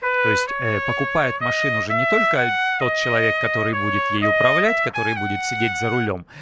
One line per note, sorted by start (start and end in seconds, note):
0.01 0.47 B4
0.47 1.40 C#5
1.40 1.87 D#5
1.89 2.35 E5
2.35 2.80 F#5
2.80 3.72 D#5
3.72 4.19 C#5
4.21 4.65 D#5
4.65 4.88 E5
4.93 5.16 G#5
5.16 6.10 F#5